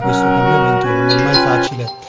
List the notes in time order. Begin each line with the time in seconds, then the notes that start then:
0.00 F#3 C#4 A#4 F#5
0.42 F#4
0.83 C#4 B4 G#5
1.31 F4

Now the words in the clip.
questo cambiamento che non è mai facile